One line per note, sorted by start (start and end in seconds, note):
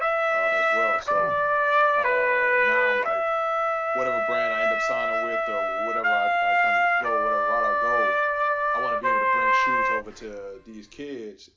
0.00 1.00 E5
1.06 2.04 D5
2.04 3.04 B4
3.04 6.03 E5
6.03 7.03 F5
7.04 9.03 D5
9.03 10.03 C5